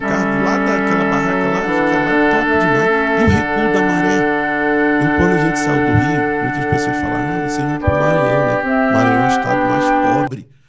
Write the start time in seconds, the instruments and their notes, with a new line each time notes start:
0.00 bassoon G3, clarinet C#4, oboe A4, flute E5
1.23 bassoon F#3
1.62 bassoon E3, clarinet D4, flute F#5
2.06 bassoon D3
2.45 bassoon A3, flute E5
2.87 clarinet C#4
3.28 bassoon D3, clarinet D4, flute F#5
7.80 bassoon B3, oboe G4, flute D5
8.62 bassoon C4, clarinet C4, flute E5
9.02 flute F#5
9.43 bassoon B3, flute G5
9.49 clarinet D4